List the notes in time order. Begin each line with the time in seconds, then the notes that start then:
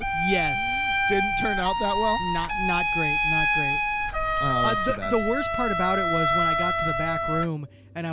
0.00 G5
1.64 A#5
2.48 G#5
4.13 D#5
5.01 E5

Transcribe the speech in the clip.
yes. Didn't turn out that well. Not not great, not great. Oh, that's uh, the, bad. the worst part about it was when I got to the back room and I